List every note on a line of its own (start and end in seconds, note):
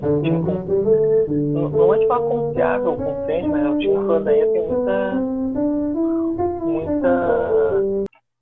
0.01 0.22 D3
0.22 0.43 E3
0.44 0.65 F#3
0.68 0.84 G3
0.84 1.27 A3
1.27 1.69 D3
1.72 2.12 A3
2.12 2.54 A#3
2.55 2.97 B3
2.97 3.40 C#4
3.42 3.82 D4
3.82 4.25 G3
4.25 4.67 A3
4.69 5.11 B3
5.11 5.53 C4
5.54 5.94 D4
5.94 6.37 E4
6.38 6.59 F4
6.59 6.80 E4
6.86 7.00 D4
7.00 7.21 C4
7.25 7.47 A#3
7.47 7.68 A3
7.69 8.06 G3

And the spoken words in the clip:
Um time com. Não vou te falar confiável, confiante, mas é um time que o Odair tem muita. Muita